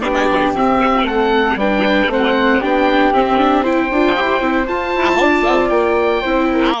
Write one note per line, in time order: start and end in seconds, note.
0.00 0.53 B3
0.00 0.55 D4
0.00 1.05 G4
0.00 0.52 D5
0.54 1.03 C4
0.54 1.59 C4
0.54 1.06 E5
1.03 1.55 A3
1.03 1.57 A4
1.03 1.58 F#5
1.55 2.06 G3
1.55 2.09 D4
1.55 2.10 B4
1.55 2.10 G5
2.06 2.58 A3
2.06 2.60 C4
2.06 2.60 C5
2.13 2.63 F#5
2.60 3.12 B3
2.60 3.13 D4
2.60 3.62 G4
2.60 3.13 G5
3.12 3.90 C4
3.12 3.38 C4
3.12 3.65 E5
3.38 3.64 D4
3.62 3.89 E4
3.62 5.18 C5
3.62 4.67 G5
3.90 4.16 D4
3.90 4.16 F4
4.16 4.41 E4
4.16 4.40 G4
4.40 4.66 C4
4.40 4.66 E4
4.66 6.22 F4
4.66 4.93 F4
4.66 5.69 A5
4.95 5.20 E4
5.20 5.46 D4
5.20 6.21 D5
5.47 5.70 C4
5.69 6.21 A#3
5.69 6.73 G5
6.21 6.74 C4
6.21 6.74 E4
6.21 6.47 C5
6.52 6.74 A#4